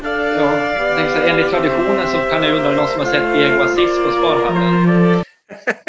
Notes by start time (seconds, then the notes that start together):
0.00 D4 A4 D5 F5
0.77 B3 G4
1.52 C4 C5 E5
2.27 A#3
2.98 A3 F4 F5
3.76 A#3 D5
4.13 A#4
4.48 F3 C5
4.86 A4 D5